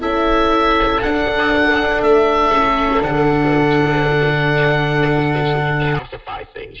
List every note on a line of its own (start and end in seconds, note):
0.00 1.02 C#4
0.00 1.00 E4
0.00 5.99 A4
0.00 1.01 E5
1.02 2.02 D4
1.02 2.53 D4
1.02 2.02 F#5
2.02 3.01 A3
2.02 3.02 E5
2.53 3.00 C#4
3.00 5.99 D3
3.00 5.99 D4
3.00 5.99 F#5